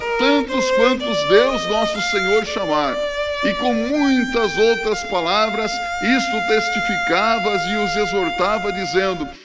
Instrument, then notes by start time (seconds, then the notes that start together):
violin
0.00 A#4
0.48 C5
1.00 D5
1.49 D#5
1.95 F5
2.45 D5
3.93 G5
4.91 F5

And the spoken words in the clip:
tantos quantos Deus nosso Senhor chamar. E com muitas outras palavras, isto testificavas e os exortava, dizendo: